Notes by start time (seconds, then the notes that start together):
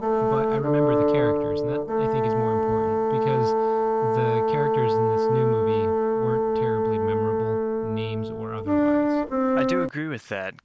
0.00 A3
0.61 D3
1.86 A3
8.64 D4
9.30 C4